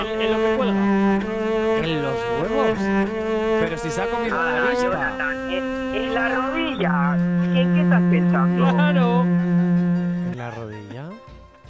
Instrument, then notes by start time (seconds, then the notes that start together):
cello
0.00 A3
0.59 G3
1.22 A3
1.84 A#3
2.45 A3
2.76 G3
3.07 A3
3.67 A#3
4.30 B3
4.92 C4
6.78 F3